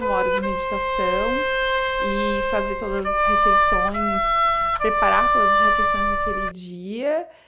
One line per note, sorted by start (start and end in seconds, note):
0.00 0.41 B4
0.41 3.02 C5
3.04 3.91 D5
3.93 4.79 E5
4.79 6.51 D5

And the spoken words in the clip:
uma hora de meditação e fazer todas as refeições, preparar todas as refeições naquele dia